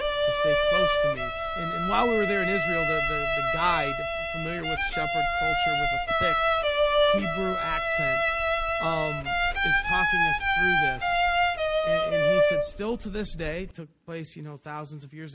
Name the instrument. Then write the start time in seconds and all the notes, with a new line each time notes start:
violin
0.00 D5
1.16 E5
4.63 F5
4.76 G5
4.91 F5
6.07 E5
6.62 D5
7.21 E5
9.25 F5
9.55 G5
9.83 G#5
10.39 G5
11.00 F5
11.57 D#5
12.10 D5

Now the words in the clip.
to stay close to me. And, and while we were there in Israel, the, the, the guide, familiar with shepherd culture with a thick, Hebrew accent, um, is talking us through this. And, and he said, still to this day, took place, you know, thousands of years